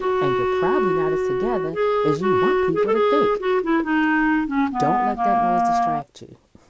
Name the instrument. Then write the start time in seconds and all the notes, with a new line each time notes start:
clarinet
0.00 F#4
1.73 G#4
2.19 F#4
2.73 G#4
2.86 A4
2.94 G#4
3.39 F#4
3.63 E4
3.83 D#4
4.47 C#4
4.71 B3
5.15 A#3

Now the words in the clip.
and you're probably not as together as you want people to think. Don't let that noise distract you,